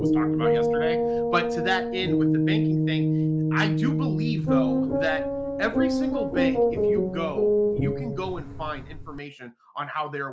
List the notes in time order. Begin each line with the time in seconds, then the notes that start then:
0.00 D#3
0.40 A#3
2.03 D#3
4.47 C4
4.90 C#4
5.74 C4
6.11 C#4
6.35 C4
6.54 A#3
6.75 G#3
6.95 F#3
7.34 G#3
7.78 C#3